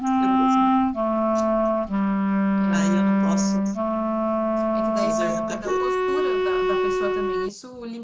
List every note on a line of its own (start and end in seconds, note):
0.00 0.93 C4
0.93 1.87 A3
1.88 3.74 G3
3.74 5.62 A3
5.65 7.49 F#4